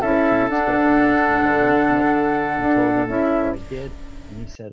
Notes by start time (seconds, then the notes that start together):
0.00 C#4 E4 A4 E5
0.48 D4 F#5
1.42 D3
2.60 D4
3.08 C#4 E4 E5